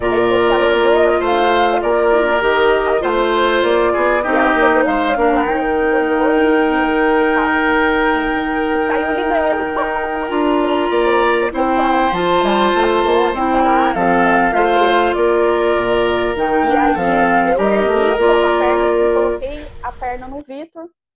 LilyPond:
<<
  \new Staff \with { instrumentName = "flute" } { \time 4/4 \tempo 4 = 99 d''4. dis''8 f''4 d''4 | dis''4 c''4 d''4 dis''4 | f''4 g''2.~ | g''1~ |
g''4 ais''2 g''4 | a''2 g''4 f''4~ | f''4 d''2 g''4 | f''4 dis''4 d''2 | }
  \new Staff \with { instrumentName = "oboe" } { \time 4/4 ais'2 c''4 ais'4~ | ais'4 c''4. gis'8 g'4 | c''8 ais'2.~ ais'8~ | ais'1~ |
ais'2 d''4 c''4~ | c''2~ c''8 ais'8 a'4 | c''4 ais'2. | a'4 ais'2. | }
  \new Staff \with { instrumentName = "clarinet" } { \time 4/4 f'1 | g'4 f'2 dis'4~ | dis'8 d'8 dis'2.~ | dis'1~ |
dis'4 f'2 e'4 | f'2 e'4 c'4 | f'2. dis'8 d'8 | c'4 g'4 f'2 | }
  \new Staff \with { instrumentName = "bassoon" } { \time 4/4 ais,4 ais4 a4 ais4 | dis4 a4 ais8 b8 c'8 ais8 | gis8 ais8 dis2.~ | dis1 |
dis'4 d'4 ais4 c'4 | f8 g8 a8 ais8 c'4 f4 | a4 ais4 ais,4 dis4 | f4 g8 a8 ais2 | }
>>